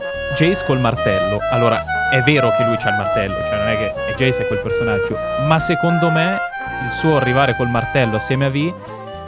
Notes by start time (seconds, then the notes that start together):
0.00 C#5
0.95 D#5
1.39 E5
1.86 F#5
2.35 E5
2.80 F#5
3.01 E5
3.26 D#5
3.94 C#5
4.19 B4
4.65 A#4
5.11 D#5
5.57 F5
6.50 G5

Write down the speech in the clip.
Jace col martello. Allora, è vero che lui c'ha il martello, cioè non è che è Jace è quel personaggio, ma secondo me il suo arrivare col martello assieme a V